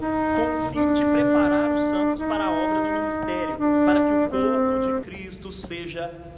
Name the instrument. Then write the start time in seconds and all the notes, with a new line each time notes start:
bassoon
0.00 D#4
0.74 D4
2.18 D#4
3.58 D4
4.30 C4